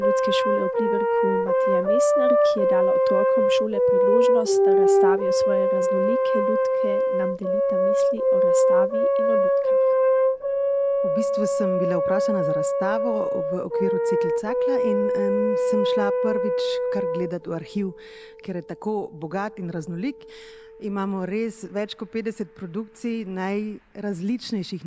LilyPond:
\new Staff \with { instrumentName = "horn" } { \time 4/4 \tempo 4 = 81 c''4 ais'4 c''8 d''4 c''8~ | c''4 b'4 g'4 c''4~ | c''2 cis''4 c''4 | cis''4 c''4 cis''2~ |
cis''2~ cis''8 ais'4 b'8~ | b'2.~ b'8 a'8~ | a'1~ | a'1 | }